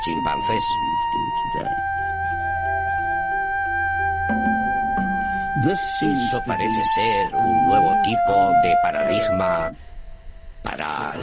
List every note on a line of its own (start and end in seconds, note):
0.00 1.62 A#5
1.63 6.47 G5
6.47 7.28 A5
7.31 8.10 G5
8.10 8.91 F5
8.91 9.72 E5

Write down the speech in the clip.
chimpancés. Eso parece ser un nuevo tipo de paradigma para